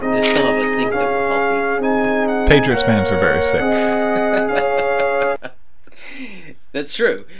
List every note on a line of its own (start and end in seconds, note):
0.00 0.90 C4
0.00 0.90 D#4
0.00 2.69 G#4
0.00 0.91 D#5
0.91 1.80 C#4
0.91 1.78 C#4
0.91 1.80 F5
1.78 2.68 C4
1.78 2.70 D#4
1.78 2.27 G#5
2.27 2.49 F#5
2.49 2.70 G#5
2.68 3.58 A#3
2.68 3.60 A#4
2.68 3.59 C#5
2.68 4.48 F#5
3.59 4.48 C4
3.59 5.36 G#4
3.59 4.48 D#5
4.48 5.36 C#4
4.48 5.36 C#5
4.48 5.36 F5